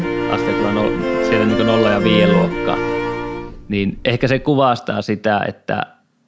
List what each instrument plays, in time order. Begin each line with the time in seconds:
0.00 cello A#2, viola D4, violin F4 A#4
0.98 cello A3, viola C4, violin C5
1.48 cello A#3, violin D5
1.74 viola A#3
1.98 cello F3, violin C5
2.26 viola A3
2.49 cello A#2, viola D4, violin A#4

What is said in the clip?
asteikolla no, siinä niin nolla ja viien luokkaa, niin ehkä se kuvastaa sitä, että